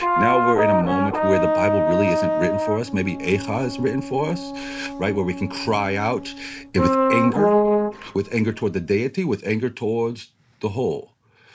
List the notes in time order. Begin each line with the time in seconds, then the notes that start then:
0.00 F4
0.56 D#4
0.85 C#4
1.14 D#4
2.80 C#4
6.76 C4
7.35 G#3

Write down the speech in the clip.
Now we're in a moment where the Bible really isn't written for us. Maybe Echa is written for us, right? Where we can cry out with anger, with anger toward the deity, with anger towards the whole.